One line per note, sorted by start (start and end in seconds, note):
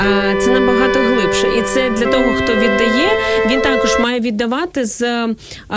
0.00 2.03 G3
0.00 3.03 G4
0.00 2.04 B4
0.00 2.03 D5
2.03 2.52 C4
2.03 3.56 C5
2.03 4.04 E5
2.52 3.03 B3
3.04 4.04 A3
3.04 3.56 A4
3.56 4.04 C5
3.56 4.04 E5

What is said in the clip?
Це набагато глибше. І це для того, хто віддає, він також має віддавати з, е,